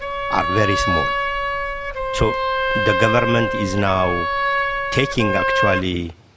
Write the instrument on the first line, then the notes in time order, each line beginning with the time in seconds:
oboe
0.00 C#5
1.94 C5
3.85 C#5
5.18 C5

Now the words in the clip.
are very small. So the government is now taking actually